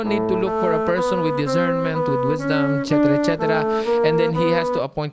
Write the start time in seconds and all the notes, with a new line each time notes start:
0.04 A2
0.45 A3
0.94 B3
1.45 C4
1.92 B3
2.38 C#4
2.89 D4
3.38 A3
3.84 A#3
4.33 B3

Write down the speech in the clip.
need to look for a person with discernment, with wisdom, etc., etc., and then he has to appoint